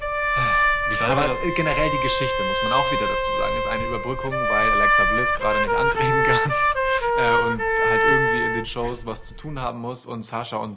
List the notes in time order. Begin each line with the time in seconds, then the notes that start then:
0.00 D5
1.10 C5
4.30 D5
5.39 C5
5.67 A#4
5.95 A4
6.48 D5
6.74 C5
7.01 A#4
7.58 A4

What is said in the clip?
Aber äh, generell die Geschichte, muss man auch wieder dazu sagen, ist eine Überbrückung, weil Alexa Bliss gerade nicht antreten kann äh, und halt irgendwie in den Shows was zu tun haben muss und Sasha und